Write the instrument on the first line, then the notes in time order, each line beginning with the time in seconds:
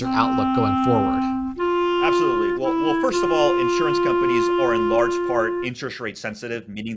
clarinet
0.00 C4
1.56 F4
2.61 E4
3.09 F4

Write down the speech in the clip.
your outlook going forward? Absolutely. Well, well, first of all, insurance companies are in large part interest rate sensitive, meaning